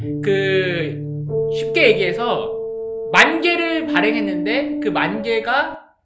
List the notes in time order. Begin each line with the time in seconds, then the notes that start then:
0.00 D3
1.29 A3
3.83 D4
5.11 C#4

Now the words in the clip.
그 쉽게 얘기해서 만 개를 발행했는데 그 만 개가